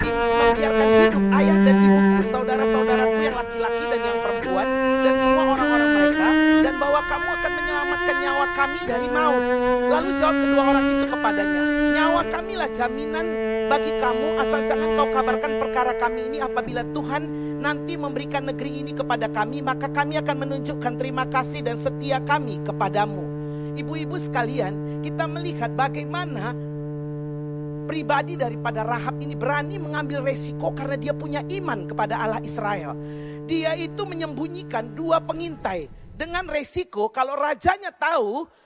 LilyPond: \new Staff \with { instrumentName = "cello" } { \time 4/4 \tempo 4 = 54 ais8 a8 g4 a4 ais4 | c'4 d'8 dis'8 f'2 | b4 cis'4 d'4 a4~ | a2. d4~ |
d1~ | d1~ | d1~ | d1 | }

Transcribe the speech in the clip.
membiarkan hidup ayah dan ibuku, saudara-saudaraku yang laki-laki dan yang perempuan dan semua orang-orang mereka dan bahwa kamu akan menyelamatkan nyawa kami dari maut. Lalu jawab kedua orang itu kepadanya, nyawa kamilah jaminan bagi kamu asal jangan kau kabarkan perkara kami ini apabila Tuhan nanti memberikan negeri ini kepada kami maka kami akan menunjukkan terima kasih dan setia kami kepadamu. Ibu-ibu sekalian kita melihat bagaimana pribadi daripada Rahab ini berani mengambil resiko karena dia punya iman kepada Allah Israel. Dia itu menyembunyikan dua pengintai dengan resiko kalau rajanya tahu